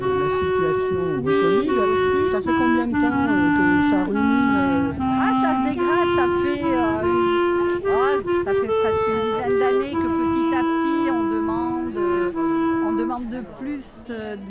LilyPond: \new Staff \with { instrumentName = "clarinet" } { \time 4/4 \tempo 4 = 146 fis'2. g'4 | fis'2 e'4 d'8 cis'8 | d'2 cis'2 | c'2 f'2 |
e'4 f'2 g'4 | f'8 g'8 a'2 g'4 | e'1~ | e'4 f'4 e'2 | }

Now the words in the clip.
la situation du Covid, aussi. ça fait combien de temps que ça rumine Ah, ça se dégrade, ça fait ah, ça fait presque une dizaine d'années que petit à petit on demande, euh, de plus, euh,